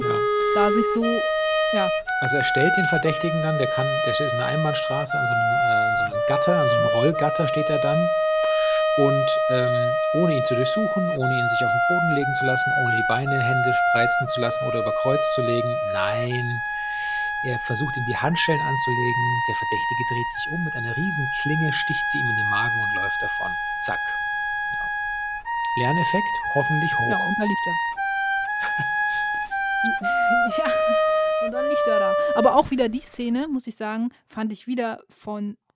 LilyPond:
\new Staff \with { instrumentName = "clarinet" } { \time 4/4 \tempo 4 = 59 gis'4 dis''4 fis''4 dis''4~ | dis''4 f''4 d''4 dis''4~ | dis''2. f''4 | fis''4 f''4 dis''2 |
gis''2 ais''2 | gis''1~ | gis''4 ais''4 gis''4 ais''8 g''8 | gis''4 g''8 f''8 dis''4 d''4 | }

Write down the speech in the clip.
ja, Da sich so, ja, Also er stellt den Verdächtigen dann, der kann, der steht in einer Einbahnstraße, an so einem, äh, an so einem Gatter, an so einem Rollgatter steht er dann. Und ähm, ohne ihn zu durchsuchen, ohne ihn sich auf den Boden legen zu lassen, ohne die Beine, Hände spreizen zu lassen oder über Kreuz zu legen, nein, er versucht ihm die Handschellen anzulegen. Der Verdächtige dreht sich um mit einer riesen Klinge, sticht sie ihm in den Magen und läuft davon. Zack. Ja. Lerneffekt hoffentlich hoch. ja, und da liegt er. Ja, und dann liegt er da. Aber auch wieder die Szene, muss ich sagen, fand ich wieder von,